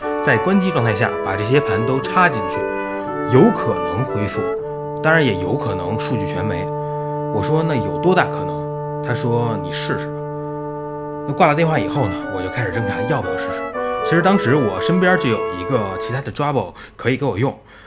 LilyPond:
<<
  \new Staff \with { instrumentName = "trumpet" } { \time 4/4 \tempo 4 = 118 d''2. cis''4 | d''8 cis''8 b'4 a'4 d''4 | e''4 fis''2.~ | fis''1~ |
fis''1~ | fis''2.~ fis''8 e''8 | fis''4 g''4 fis''8 e''8 d''4 | e''8 d''8 cis''2. | }
  \new Staff \with { instrumentName = "horn" } { \time 4/4 a'4 b'2 a'4~ | a'4. g'8 fis'8 g'8 a'4 | b'8 a'2.~ a'8~ | a'1~ |
a'1~ | a'1~ | a'4 b'4 cis''4 b'4~ | b'4 a'2. | }
  \new Staff \with { instrumentName = "trombone" } { \time 4/4 fis'2 e'2 | d'1~ | d'8 cis'8 d'2.~ | d'1~ |
d'1~ | d'1~ | d'2 cis'4 fis'4 | e'1 | }
  \new Staff \with { instrumentName = "tuba" } { \time 4/4 d'8 cis'8 b8 a8 gis4 a8 g8 | fis4 g4 d8 e8 fis4 | g8 a8 d2.~ | d1~ |
d1~ | d2. d'4 | cis'4 b4 ais4 b8 a8 | gis4 a2. | }
>>